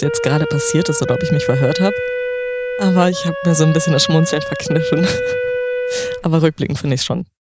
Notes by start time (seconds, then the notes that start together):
0.00 A#4
1.02 B4
3.10 C#5
4.65 B4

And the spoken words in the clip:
jetzt gerade passiert ist oder ob ich mich verhört habe. Aber ich habe mir so ein bisschen das Schmunzeln verkniffen. Aber rückblickend finde ich es schon